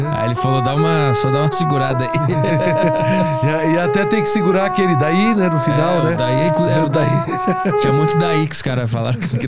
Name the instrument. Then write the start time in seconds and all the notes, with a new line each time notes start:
trombone
0.00 E4
0.36 F#4
0.76 G#4
1.51 F#4
1.91 E4
2.30 D#4
3.83 G#4
4.59 F#4
5.37 E4
6.15 D#4
6.90 E4
7.29 F#4
7.70 G#4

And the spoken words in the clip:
Aí ele falou, dá uma, só dá uma segurada aí. e, e, até tem que segurar aquele daí, né, no final, é, né? O daí, é, o daí. Tinha muito daí que os caras falaram que